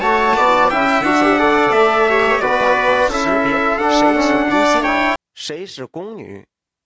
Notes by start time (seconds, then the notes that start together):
0.00 A3 F#4 C#5 A5
0.35 B3 D5
0.69 C#4 E4 E5 G5
1.02 D4 F#4 F#5
1.22 G4
1.39 A4 D5
1.71 A3 E5
2.09 G4 C#5
2.40 B3 F#4 B4 D5
3.08 C#4 E4 A4 E5
3.77 D4 F#5
4.13 C#4
4.47 D4 D5
4.82 E4 C#5 G5